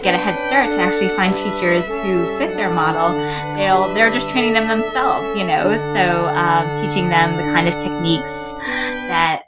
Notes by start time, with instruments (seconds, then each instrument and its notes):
0.00 tuba B3, saxophone D4, viola B4, violin G5
0.32 tuba C#4
0.60 tuba D4, viola A4, violin F#5
1.23 tuba G3, viola B4, violin E5
1.84 tuba A3, saxophone C#4, viola A4
2.16 tuba G3
2.46 tuba F#3, saxophone D4, violin F#5
2.82 tuba E3
3.05 tuba D3
3.40 viola B4
3.58 viola C#5
3.70 tuba G3, viola B4, violin E5
4.34 tuba A3, viola A4
4.95 saxophone C#4
5.54 tuba D3, saxophone D4, violin F#5
7.42 tuba D4
8.03 tuba C#4
8.65 tuba B3, viola B4, violin G5